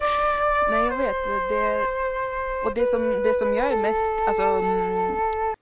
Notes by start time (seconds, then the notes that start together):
0.00 D5
0.90 C5
2.77 B4
3.70 A4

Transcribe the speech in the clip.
Nej, jag vet. Det... Och det som, det som jag är mest alltså, mm,